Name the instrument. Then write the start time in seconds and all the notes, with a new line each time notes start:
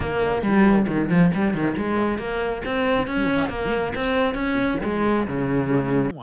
cello
0.00 A#3
0.42 G3
0.87 D#3
1.09 F3
1.34 G3
1.54 D#3
1.77 G#3
2.18 A#3
2.65 C4
3.07 C#4
3.49 A#3
3.95 C4
4.34 C#4
4.83 G#3
5.27 C#3